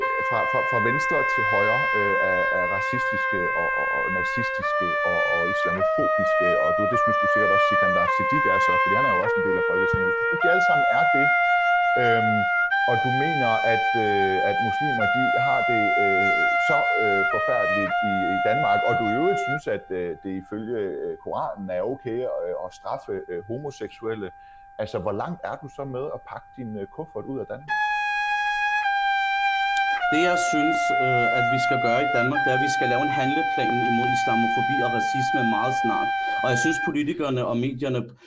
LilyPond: \new Staff \with { instrumentName = "trumpet" } { \time 4/4 \tempo 4 = 52 c''1 | d''4 dis''4 d''4 c''4 | ais'4 f''2 g''4~ | g''4 f''2 dis''8 f''8~ |
f''4 g''2.~ | g''1 | gis''4 g''4 f''2 | g''1 | }